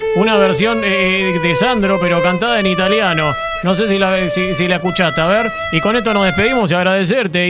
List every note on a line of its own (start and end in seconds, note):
0.00 0.59 A4
0.59 1.19 C#5
1.19 1.79 B4
1.80 2.41 C5
2.46 3.03 D5
3.03 3.64 E5
3.65 4.85 D5
4.85 6.04 E5
6.04 6.63 F5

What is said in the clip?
Una versión eh, eh, de Sandro, pero cantada en italiano. No sé si la, si, la escuchaste. A ver, y con esto nos despedimos y agradecerte.